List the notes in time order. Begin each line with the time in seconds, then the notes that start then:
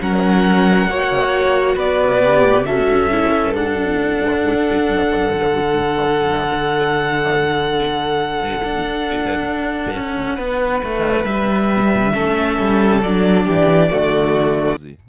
0.00 F#3 C#4 A#4 F#5
0.87 A#3 F#4 C#5
1.75 B3 B4 D5
2.22 G4
2.65 C#4 F#4 A4 E5
3.10 E4
3.53 D4 F#5
5.29 D3
8.63 D4
9.94 C#4
10.36 B3 B4
10.83 A3
11.24 G3 E5
12.12 A3 C#4 A4
12.58 G3
13.02 F#3 D4 D5
13.44 E3 G4
13.90 D3 A3 F#4